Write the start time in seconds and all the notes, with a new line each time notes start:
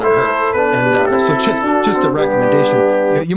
0.00 A3 E4 A4 C5
0.52 B3 D4 B4
0.81 G4
1.05 C4 E4 A4
1.36 F#4
1.49 E4
1.61 D4 F#4
1.93 C4
2.15 G3 B3 D4 G4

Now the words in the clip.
to hurt and uh, so just just a recommendation. You, you